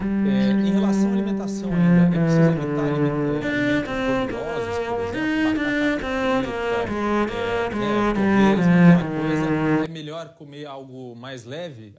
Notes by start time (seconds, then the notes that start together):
0.00 G3
1.70 F3
2.14 E3
2.56 D3
3.42 D4
3.86 C4
4.30 A#3
5.14 D#4
5.56 D4
6.02 C4
6.44 A#3
6.88 G#3
7.28 A#3
7.72 G#3
8.15 G3
8.56 F3
9.00 D#3